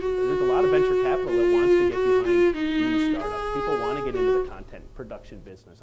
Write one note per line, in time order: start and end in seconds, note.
0.00 1.27 F#4
1.27 1.91 F4
1.92 2.24 F#4
2.24 2.54 F4
2.54 3.17 D#4
3.20 4.14 G#4
4.14 4.46 F#4